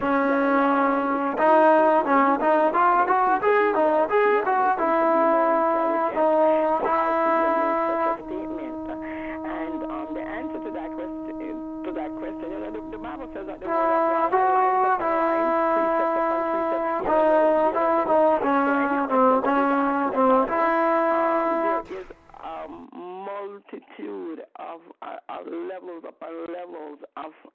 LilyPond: \new Staff \with { instrumentName = "trombone" } { \time 4/4 \tempo 4 = 88 cis'2 dis'4 cis'8 dis'8 | f'8 fis'8 gis'8 dis'8 gis'8 fis'8 e'4~ | e'4 dis'4 e'2 | dis'1~ |
dis'1 | e'4 fis'4 e'2~ | e'4 dis'4 e'8 dis'8 cis'4 | c'8 cis'4 c'8 e'2 | }